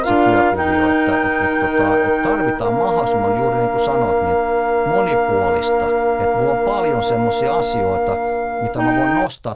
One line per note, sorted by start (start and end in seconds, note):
0.00 0.55 F4
0.00 9.23 A#4
0.00 0.55 F5
0.06 0.54 D4
0.54 1.56 D#4
0.54 2.59 D#4
0.54 2.62 G5
1.58 2.60 D#3
2.59 8.75 A#3
2.59 8.74 D4
2.59 8.77 F5
8.75 9.26 D#4
8.75 9.27 G5